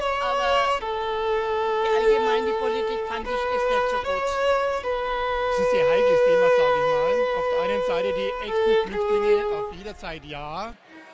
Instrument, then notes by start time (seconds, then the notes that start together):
violin
0.00 C#5
0.80 A4
3.25 B4
4.04 C#5
4.83 B4
8.46 A4
8.92 G#4